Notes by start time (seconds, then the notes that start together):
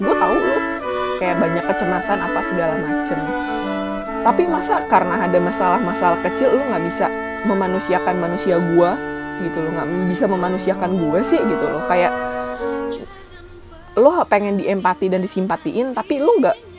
0.00 D4 F#4 A4 D5
0.40 C#4 E4 E5
0.79 B3 F#4 B4 D5
1.20 C#4 E4 A4 E5
1.61 D4 F#5
2.02 A3 C#4 E5
2.23 B3 D4
2.40 C#4 E4
2.65 A3 C#4
2.83 D4 F#5
3.05 C#4
3.24 B3 B4
3.46 A3
3.61 G3 E5
4.04 A3 C#4 A4
4.25 G3
4.45 F#3 D4 F#5
4.65 D3
4.86 A3 C#4 E5
7.60 D3 D4 F#5
10.33 E3
10.55 F#3
10.73 G3
10.94 A3 E5
11.13 C#4
11.24 G4
11.35 A#3 F#4
11.75 B3 D#5
12.57 A#3 C#4 C#5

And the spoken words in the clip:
Gue tahu lu kayak banyak kecemasan apa segala macem. Tapi masa karena ada masalah-masalah kecil lu nggak bisa memanusiakan manusia gue gitu loh. Nggak bisa memanusiakan gue sih gitu loh. Kayak lo pengen diempati dan disimpatiin tapi lo nggak